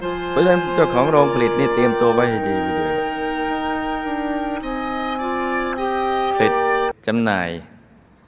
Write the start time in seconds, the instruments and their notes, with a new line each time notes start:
0.00 bassoon F3, clarinet F4, oboe C5, flute G#5
1.13 bassoon A#3, oboe D5
1.76 flute G5
2.29 bassoon D#3, clarinet D#4, oboe A#4
3.48 bassoon D#4
4.04 bassoon D4
4.61 bassoon C4, oboe D#5, flute G#5
5.18 clarinet F4, oboe D5
5.76 clarinet G4, oboe D#5, flute G5
6.34 bassoon A#3, oboe D5